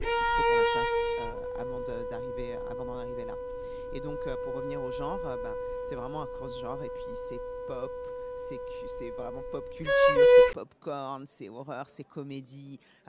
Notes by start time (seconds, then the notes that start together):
0.03 A#4
1.33 B4
9.85 C#5
10.16 B4